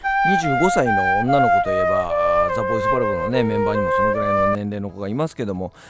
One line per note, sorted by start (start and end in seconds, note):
0.03 0.42 G5
0.42 0.84 F5
0.85 1.26 G5
1.26 1.64 F5
1.64 2.05 D#5
2.09 2.48 D5
2.48 3.31 C5
3.32 3.73 A#4
3.73 4.14 C5
4.14 4.55 D5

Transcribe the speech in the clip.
25歳の女の子といえばザ・ボイス・バラブのねメンバーにもそのぐらいの年齢の子がいますけども